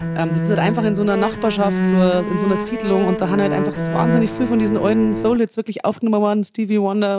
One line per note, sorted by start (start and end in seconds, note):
0.00 1.07 E3
1.07 1.34 A3
1.35 1.59 G#3
1.59 2.12 F#3
2.14 2.67 G#3
2.67 3.20 A3
3.20 3.73 D3
3.75 4.25 E3
4.25 5.33 A2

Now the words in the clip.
ähm, das ist halt einfach in so einer Nachbarschaft, so, in so einer Siedlung und da haben halt einfach wahnsinnig viel von diesen alten Soul-Hits wirklich aufgenommen worden, Stevie Wonder